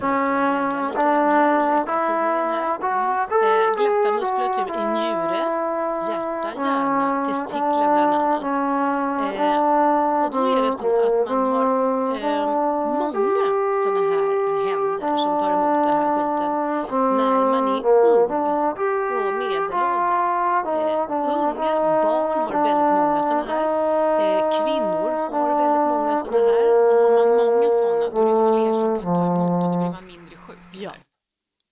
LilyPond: \new Staff \with { instrumentName = "trombone" } { \time 4/4 \tempo 4 = 64 cis'4 d'4 e'4 fis'8 a'8 | gis'8 fis'8 e'2 cis'4 | d'4 cis'4 d'4 c'8 ais8 | c'4 d'4 g'2 |
d'2 c'4 ais8 d'8 | g'4 f'4 dis'8 d'8 dis'4 | d'4 dis'2 d'4 | ais2 a4 f4 | }